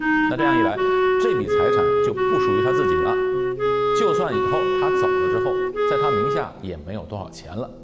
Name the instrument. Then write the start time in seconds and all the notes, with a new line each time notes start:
clarinet
0.00 D#4
0.35 E4
0.74 F#4
1.44 G#4
2.13 F#4
3.56 G#4
4.29 F#4
5.72 G#4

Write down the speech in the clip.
那这样一来，这笔财产就不属于他自己了。就算以后他走了之后，在他名下也没有多少钱了。